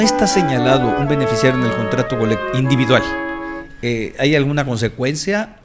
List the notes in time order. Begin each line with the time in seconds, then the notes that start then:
0.00 B3 D4 B4 G5
0.26 C#4 E4
0.52 D4 F#4 A4 F#5
0.79 G#4 B4
1.03 A3 A4 C#5 E5
1.57 F#3 D#5
2.09 G#3 G#4 C5
2.38 F#4
2.62 C#3 E4 G#4 C#5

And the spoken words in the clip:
está señalado un beneficiario en el contrato individual, eh, ¿hay alguna consecuencia